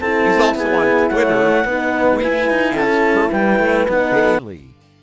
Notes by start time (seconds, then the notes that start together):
0.00 C4 E4 A4 A5
0.55 B3 G#4 G#5
1.08 A3 C#5 F#5
1.64 B3 D#4 B4
2.22 E4 G#5
2.49 D#4
2.73 C#4 A4 A5
3.29 G3 B4 G5
3.59 A3
3.88 B3 D#4 F#5
4.12 A4